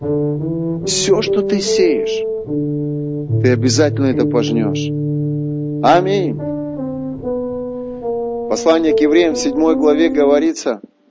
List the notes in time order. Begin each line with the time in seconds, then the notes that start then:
0.01 D3
0.39 E3
0.83 F#3
1.26 G3
1.64 A3
2.47 D3
3.28 A2
4.12 D3
6.38 D4
6.76 C4
7.23 B3
8.01 A#3
8.86 A3
9.29 B3
9.65 C4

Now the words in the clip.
Все, что ты сеешь, ты обязательно это пожнешь. Аминь. Послание к евреям в 7 главе говорится,